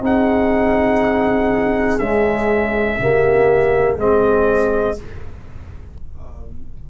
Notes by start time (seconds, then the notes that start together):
0.00 C4 D#4 G#4 F#5
1.98 G#3 C#4 E5
2.99 C#3 A#3 G4
3.96 G#3 C4 G#4 D#5